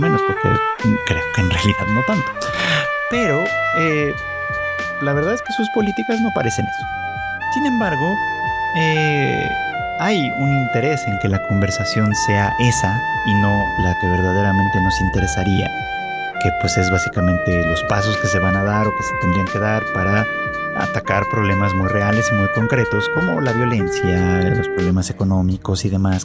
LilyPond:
\new Staff \with { instrumentName = "trumpet" } { \time 4/4 \tempo 4 = 77 g'8 a'8 b'4 c''4 d''4 | e''4 d''2 g''4~ | g''4. a''2 g''8~ | g''8 f''2 e''4 a''8~ |
a''2.~ a''8 g''8~ | g''4 f''4 dis''4 d''4 | c''4 d''2 c''4 | d''4 ais'4 a'8 g'4. | }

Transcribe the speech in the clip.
menos, porque creo que en realidad no tanto. Pero eh, la verdad es que sus políticas no parecen eso. Sin embargo, eh, hay un interés en que la conversación sea esa y no la que verdaderamente nos interesaría que pues es básicamente los pasos que se van a dar o que se tendrían que dar para atacar problemas muy reales y muy concretos como la violencia, los problemas económicos y demás